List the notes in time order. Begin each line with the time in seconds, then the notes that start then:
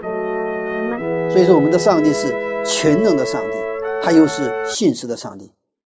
0.00 F#3 A3 F#4 D#5
0.96 E3 B3 G#4 E5
1.89 G#3 E4 B4
2.86 A3 C#5
3.81 A4 F#5